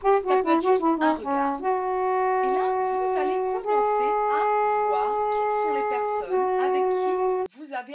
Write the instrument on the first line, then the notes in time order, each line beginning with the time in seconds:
saxophone
0.02 G4
0.23 F#4
0.42 E4
0.61 F#4
0.79 E4
0.97 D#4
1.21 C#4
1.60 F#4
3.63 G#4
6.25 F#4